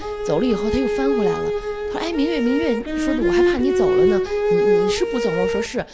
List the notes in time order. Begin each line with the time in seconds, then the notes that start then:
0.00 G#4
2.12 A#4
2.85 D#4
3.20 F4
3.59 F#4
4.25 G#4
4.96 A#4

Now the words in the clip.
走了以后，她又翻回来了。她说：“哎，明月，明月，说的我还怕你走了呢，你你是不走吗？”我说是。